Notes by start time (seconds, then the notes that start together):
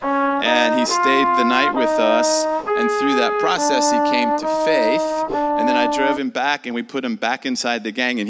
0.02 C#4
0.44 D#4
0.89 F4
1.74 D#4
2.66 G#4
3.55 D4
4.41 D#4
5.32 D4